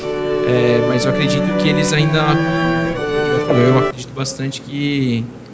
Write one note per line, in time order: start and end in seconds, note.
0.00 0.99 D3
0.00 0.98 F#4
0.00 1.48 A4
0.00 1.97 D5
1.00 1.94 F#3
1.00 1.99 D4
1.48 1.97 B4
1.94 2.93 E3
1.94 2.97 E4
1.94 2.95 C#5
1.94 2.94 G5
2.94 3.91 D3
2.94 3.45 A4
2.94 3.91 D5
2.94 3.44 F#5
3.45 3.91 G4
3.45 3.91 E5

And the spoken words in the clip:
É, mas eu acredito que eles ainda, e é o que o Edgar falou, eu acredito bastante que,